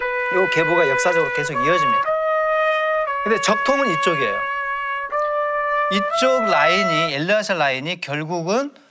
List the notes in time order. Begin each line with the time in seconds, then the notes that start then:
0.00 B4
1.53 C#5
2.04 D#5
3.06 C#5
5.10 D5
6.10 E5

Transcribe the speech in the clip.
이 계보가 역사적으로 계속 이어집니다. 근데 적통은 이쪽이에요. 이쪽 라인이 엘르아살 라인이 결국은